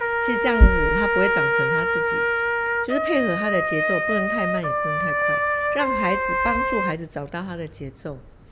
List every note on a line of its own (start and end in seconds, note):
0.00 2.88 A#4
2.89 4.62 D#5
4.63 5.78 D5
5.78 6.94 C5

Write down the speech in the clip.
其实这样子他不会长成他自己，就是配合他的节奏，不能太慢，也不能太快，让孩子帮助孩子找到他的节奏，